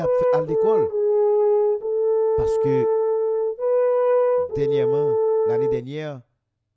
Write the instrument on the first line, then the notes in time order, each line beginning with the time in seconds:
horn
0.00 B4
0.47 A4
0.90 G#4
1.81 A4
3.58 B4
4.49 A4